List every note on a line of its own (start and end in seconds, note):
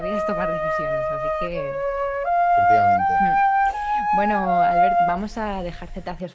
0.00 1.48 D#5
1.53 2.24 C#5
2.24 2.98 F5
2.98 3.72 G5
3.72 4.45 G#5
4.45 5.19 F5